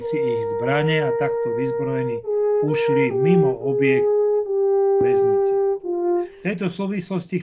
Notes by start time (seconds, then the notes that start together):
0.00 A#4
2.24 G#4
2.67 A#4
3.10 G4
3.59 G#4
4.45 G4
5.83 F4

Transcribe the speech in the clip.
si ich zbrane a takto vyzbrojení ušli mimo objekt väznice. V tejto súvislosti